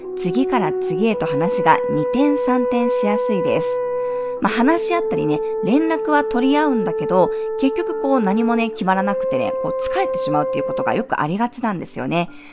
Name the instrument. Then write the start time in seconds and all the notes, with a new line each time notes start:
horn
0.00 F#4
1.09 B4
4.45 A4
8.91 C5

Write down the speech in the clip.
次から次へと話が2点3点しやすいです。まあ、話し合ったりね、連絡は取り合うんだけど、結局こう何もね、決まらなくてね、こう疲れてしまうっていうことがよくありがちなんですよね。